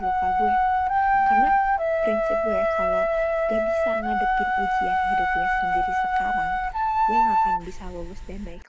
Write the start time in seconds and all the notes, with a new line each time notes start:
0.00 F#5
0.88 G5
1.77 E5
4.01 F#5
6.73 A5